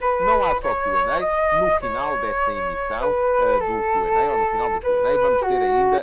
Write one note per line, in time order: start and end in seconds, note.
0.01 0.61 B4
0.62 1.20 C#5
1.20 1.80 D#5
1.81 3.01 C#5
3.01 3.60 B4
3.60 4.80 A4
4.83 5.42 B4
5.42 5.98 F#4